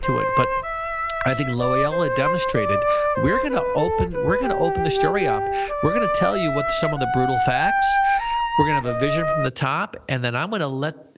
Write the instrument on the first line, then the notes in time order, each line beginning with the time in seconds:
flute
0.02 C5
0.62 E5
1.57 D5
1.90 C5
2.53 D5
3.14 C5
3.48 B4
3.76 A4
4.12 B4
4.42 G4
5.68 D5
6.31 E5
6.95 F#5
7.58 G5
8.18 A#5
8.84 D#5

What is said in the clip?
to it, but I think Loyola demonstrated we're going to open we're going to open the story up. We're going to tell you what some of the brutal facts. We're going to have a vision from the top, and then I'm going to let